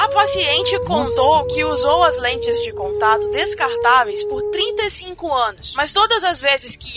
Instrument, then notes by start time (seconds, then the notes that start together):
horn
0.00 C#5
0.44 B4
0.91 A#4
1.35 B4
2.26 A#4
2.69 G#4
3.57 A#4
4.00 G#4